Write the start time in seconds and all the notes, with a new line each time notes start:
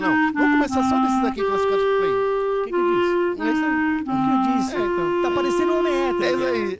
0.00 D#4
0.32 D4
0.67 C4
1.36 G4
2.69 F4
3.36 D#4
4.03 C4
4.72 F4